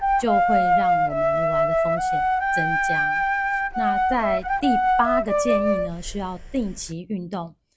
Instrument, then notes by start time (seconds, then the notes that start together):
flute
0.00 G5
0.25 F5
1.09 E5
1.96 F#5
2.40 G5
3.71 F#5
4.19 E5
4.42 F#5
4.48 G5
4.61 F#5
5.03 E5
5.26 D5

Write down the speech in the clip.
就会让我们乳癌的风险增加。那在第八个建议呢是要定期运动。